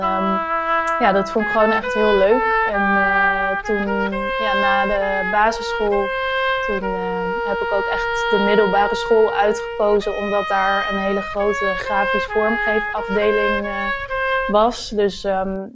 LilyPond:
\new Staff \with { instrumentName = "oboe" } { \time 4/4 \tempo 4 = 132 e'2. gis'8 a'8 | b'4 a'4 g'2 | gis'8 ais'8 c''2 gis'4 | ais'4 c''2 ais'4~ |
ais'1~ | ais'2 dis''2~ | dis''4 cis''4 c''4 gis'4~ | gis'8 ais'8 c''4 cis''4 c''4 | }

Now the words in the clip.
um, ja, dat vond ik gewoon echt heel leuk. En uh, toen, ja, na de basisschool, toen heb ik ook echt de middelbare school uitgekozen, omdat daar een hele grote grafisch vormgeefafdeling was. Dus um,